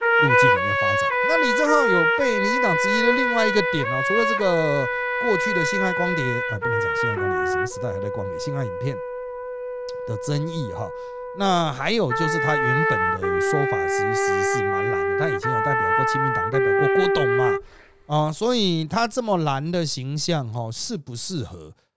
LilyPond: \new Staff \with { instrumentName = "trumpet" } { \time 4/4 \tempo 4 = 109 ais'8 b'8 cis''4 b'4 ais'4 | b'2. cis''4 | b'1 | ais'4 fis'4 b'2~ |
b'1~ | b'2 a'2 | g'1 | a'2 g'2 | }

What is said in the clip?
路径里面发展。那李正浩有被民进党质疑的另外一个点呢，除了这个过去的性爱光碟，哎，不能讲性爱光碟，什么时代还在光碟？性爱影片的争议哈。那还有就是他原本的说法其实是蛮蓝的，他以前有代表过亲民党，代表过郭董嘛，啊，所以他这么蓝的形象哈，适不适合